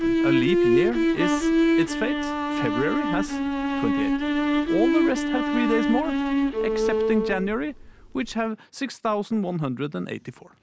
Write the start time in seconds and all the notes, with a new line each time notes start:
0.00 E4
0.44 F4
0.94 E4
1.17 D4
1.40 E4
1.87 D4
3.28 C#4
4.19 D4
4.66 E4
5.14 D4
6.03 C#4
6.53 A3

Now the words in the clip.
a leap year is its fate, February has 28. All the rest have three days more, excepting January, which have 6184.